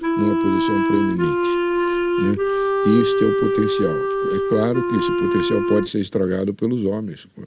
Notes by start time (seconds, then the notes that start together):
0.00 E4
1.17 F4
2.35 G4
4.71 F4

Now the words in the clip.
numa posição preeminente. Né? Este é o potencial. É claro que esse potencial pode ser estragado pelos homens,